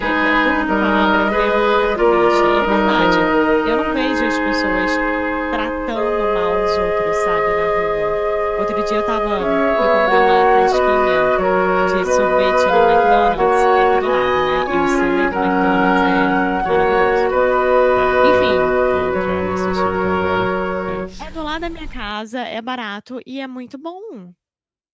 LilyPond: <<
  \new Staff \with { instrumentName = "flute" } { \time 4/4 \tempo 4 = 91 b'4 dis''2 d''4 | dis''2 c''2~ | c''4 dis''2.~ | dis''2~ dis''16 e''4 fis''8.~ |
fis''16 dis''4 cis''4 dis''4 f''8.~ | f''16 fis''4 gis''2 fis''8.~ | fis''2~ fis''16 dis''4.~ dis''16~ | dis''4 cis''2. | }
  \new Staff \with { instrumentName = "oboe" } { \time 4/4 gis'4 ais'4 b'4 ais'4~ | ais'2 gis'2~ | gis'4 c''2.~ | c''2~ c''16 cis''4.~ cis''16~ |
cis''16 b'4 ais'4 b'4.~ b'16~ | b'16 cis''4 dis''4 cis''8 gis'8 ais'8.~ | ais'4~ ais'16 cis''4 b'4.~ b'16~ | b'2 ais'2 | }
  \new Staff \with { instrumentName = "clarinet" } { \time 4/4 dis'2 gis'4 f'4 | dis'1~ | dis'4 gis'2.~ | gis'2.~ gis'16 fis'8.~ |
fis'2.~ fis'16 gis'8.~ | gis'16 fis'2 f'4 cis'8.~ | cis'4~ cis'16 fis'2~ fis'8.~ | fis'1 | }
  \new Staff \with { instrumentName = "bassoon" } { \time 4/4 gis4 g4 gis4 ais8 gis8 | g8 f8 dis4 gis2~ | gis1~ | gis2~ gis16 cis'8 b8 ais8.~ |
ais16 b4 fis4 b4 ais8 gis16~ | gis16 ais4 b4 cis'4 fis8.~ | fis4~ fis16 ais4 b4.~ b16 | b,4 fis2. | }
>>